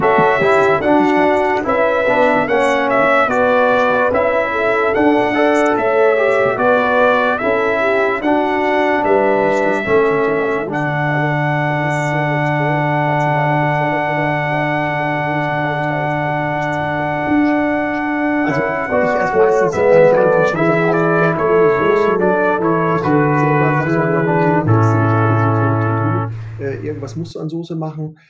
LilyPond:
<<
  \new Staff \with { instrumentName = "trumpet" } { \time 4/4 \tempo 4 = 73 e''4 fis''4 e''4 fis''8 e''8 | d''4 e''4 fis''4 e''4 | d''4 e''4 fis''4 e''4~ | e''4 fis''2.~ |
fis''1~ | fis''1 | e''8 d''8 e''8 d''8 cis''4 d''8 cis''8 | b'2 a'2 | }
  \new Staff \with { instrumentName = "horn" } { \time 4/4 a'8 g'8 fis'4 b'4 cis''4 | b'4. a'4 d''8 cis''4 | b'4 a'8 g'8 fis'4 b'4 | a'1~ |
a'1~ | a'2. d''8 cis''8 | b'8 a'8 gis'4 a'2~ | a'4 gis'4 e'2 | }
  \new Staff \with { instrumentName = "trombone" } { \time 4/4 fis'8 e'8 d'4 e'8 d'8 cis'4 | fis'4 e'4 d'8 a'4 g'8 | fis'4 e'4 d'2 | cis'4 d'2.~ |
d'1~ | d'2~ d'8 e'8 fis'4 | b4 e'2 d'8 e'8 | fis'4 e'8 d'8 cis'2 | }
  \new Staff \with { instrumentName = "tuba" } { \time 4/4 cis'4 d'4 cis'8 b8 ais4 | b4 cis'4 d'4 a4 | b4 cis'4 d'4 g4 | a4 d2.~ |
d1~ | d4 d'4. cis'8 b8 a8 | gis8 fis8 e4 a8 gis8 fis8 e8 | d4 e4 a,2 | }
>>